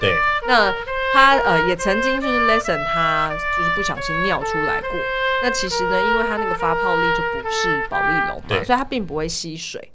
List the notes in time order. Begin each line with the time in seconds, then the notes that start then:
0.00 D5
0.42 A#4
0.86 C5
1.30 A#4
1.78 C5
2.21 D5
2.64 E5
3.29 D5
3.95 C#5
4.40 A4
4.82 C5
5.70 A#4
6.35 A4
6.59 A#4
7.43 A4
7.92 G4